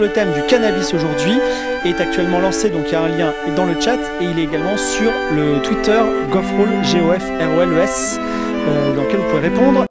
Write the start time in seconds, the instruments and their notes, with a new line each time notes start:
0.00 viola D4, cello D4, violin A4 F#5
0.45 cello C#4
0.90 cello B3, violin B4 G5
1.79 cello C#4, viola E4, violin A4
2.69 viola D4, cello D4, violin F#5
4.48 cello B3, violin G4 G5
5.37 cello A3, viola C4, violin E5
6.28 cello G3, viola B3, violin F5
7.19 viola C4, cello C4, violin E5
8.04 cello G#3, viola B3, violin E4
8.53 violin D5
8.95 cello A3, viola A3, violin C5
9.42 cello G3, viola B3, violin B4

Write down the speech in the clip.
le thème du cannabis aujourd'hui est actuellement lancé. Donc il y a un lien dans le chat, et il est également sur le Twitter Gofrol, G-O-F-R-O-L-E-S, euh, dans lequel vous pouvez répondre,